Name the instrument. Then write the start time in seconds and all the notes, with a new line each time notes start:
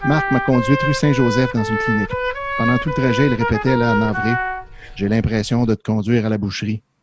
oboe
0.00 G4
0.51 C5
1.01 B4
1.56 A4
2.09 B4
2.34 C#5
2.86 B4
3.38 A#4
3.52 G#4
3.65 A#4
4.12 F#4